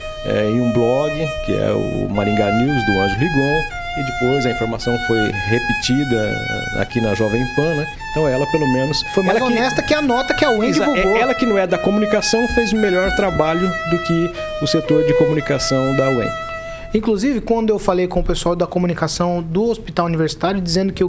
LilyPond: \new Staff \with { instrumentName = "violin" } { \time 4/4 \tempo 4 = 113 dis''1 | f''4 g''4 gis''4 f''4~ | f''4 fis''4 gis''4 fis''4~ | fis''4 gis''2 a''4~ |
a''4 gis''2 fis''4 | e''2 dis''4 gis''4 | fis''4 e''2 dis''4 | b'4 e''2. | }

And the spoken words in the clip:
é, em um blog, que é o Maringá News, do Ângelo Rigon, e depois a informação foi repetida aqui na Jovem Pan, né? Então ela, pelo menos... Foi mais honesta que, que a nota que a UEM divulgou. Ela que não é da comunicação fez melhor trabalho do que o setor de comunicação da UEM. Inclusive, quando eu falei com o pessoal da comunicação do Hospital Universitário, dizendo que eu